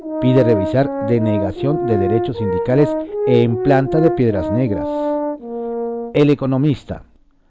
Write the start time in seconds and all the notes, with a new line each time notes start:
0.00 D#4
0.75 C#4
1.13 D#4
1.55 F4
2.34 A#4
2.67 D#4
3.07 G#4
3.48 F#4
3.83 F4
4.26 D#4
4.63 D4
5.39 A#3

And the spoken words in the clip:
Pide revisar denegación de derechos sindicales en planta de piedras negras. El economista.